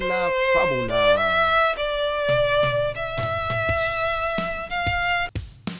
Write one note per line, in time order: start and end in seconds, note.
0.00 0.88 C5
0.89 1.17 D5
1.17 1.75 E5
1.76 2.94 D5
2.95 4.69 E5
4.69 5.28 F5